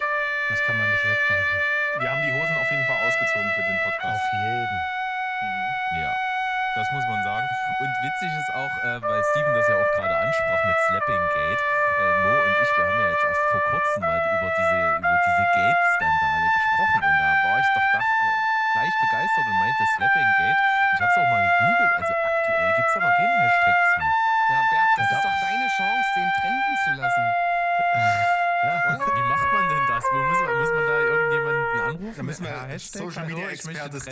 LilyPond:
\new Staff \with { instrumentName = "trumpet" } { \time 4/4 \tempo 4 = 60 d''2 e''2 | fis''1~ | fis''4 d''4 e''4 d''4~ | d''2 e''4 f''4 |
a''4 g''4 a''2 | g''4 f''4 e''4 f''4 | a''4 g''2 f''4~ | f''4 cis''4 c''8 ais'4. | }